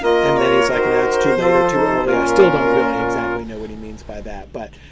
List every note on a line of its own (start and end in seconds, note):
0.00 0.70 A#3
0.00 0.68 F4
0.00 1.38 A#4
0.00 0.37 D#5
0.37 0.70 C#5
0.69 1.36 D#3
0.69 1.37 F#4
0.69 2.07 C5
1.36 2.03 F3
1.36 1.71 F4
1.36 2.07 A4
1.72 2.06 D#4
2.03 3.39 A#2
2.03 3.43 C#4
2.03 3.43 F4
2.03 3.44 A#4